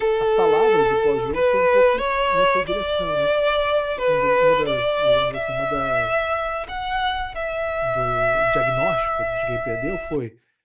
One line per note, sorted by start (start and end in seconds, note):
0.00 1.32 A4
1.34 1.98 B4
1.98 2.65 C#5
2.66 3.98 D5
3.98 4.64 B4
4.66 5.33 D5
5.33 6.67 E5
6.68 7.35 F#5
7.35 10.17 E5